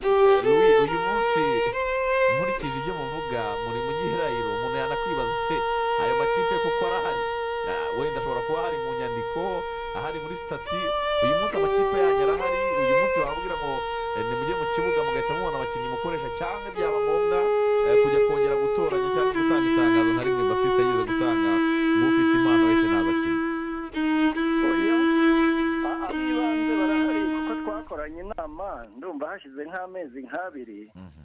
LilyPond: \new Staff \with { instrumentName = "violin" } { \time 4/4 \tempo 4 = 69 g'8 a'8 ais'4 c''4 ais'4~ | ais'1~ | ais'1~ | ais'16 d''4 g'4 c''4 ais'8.~ |
ais'2.~ ais'16 gis'8.~ | gis'4.~ gis'16 fis'8 e'4 fis'8.~ | fis'16 e'2.~ e'16 dis'8 | e'2 dis'2 | }